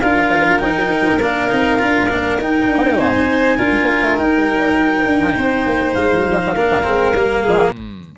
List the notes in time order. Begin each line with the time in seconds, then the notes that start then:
0.00 D4 F4 A#4 F5
0.59 D#4 G5
1.20 A#3 D4 F5
1.49 C4 D#4
1.78 D4 F4
2.09 A#3 D4
2.38 D#4 G5
2.67 D4
2.98 C4 C5 G#5
3.56 D4 F4 A#4
4.17 D#4 G5
5.06 D4
5.36 C4 C5
5.65 A#3
5.94 G#3 F5
6.26 F3
6.54 A#3 D4 A#4
6.83 G#3 C4
7.14 G3 A#3
7.42 F3 G#4